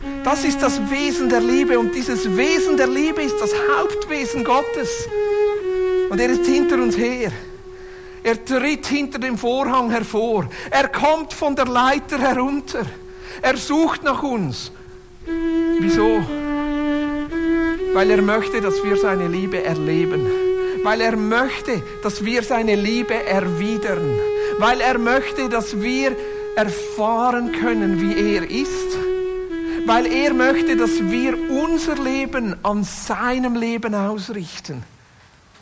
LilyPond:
\new Staff \with { instrumentName = "viola" } { \time 4/4 \tempo 4 = 59 cis'4 f'4 fis'4 gis'4 | ais'4 gis'8 fis'8 f'4 fis'4~ | fis'1~ | fis'2. e'4 |
d'4 e'8 fis'8 g'4 fis'4~ | fis'4 gis'2.~ | gis'2. e'4 | fis'4 e'2. | }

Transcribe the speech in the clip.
Das ist das Wesen der Liebe und dieses Wesen der Liebe ist das Hauptwesen Gottes. Und er ist hinter uns her. Er tritt hinter dem Vorhang hervor. Er kommt von der Leiter herunter. Er sucht nach uns. Wieso? Weil er möchte, dass wir seine Liebe erleben. Weil er möchte, dass wir seine Liebe erwidern. Weil er möchte, dass wir erfahren können, wie er ist weil er möchte, dass wir unser Leben an seinem Leben ausrichten.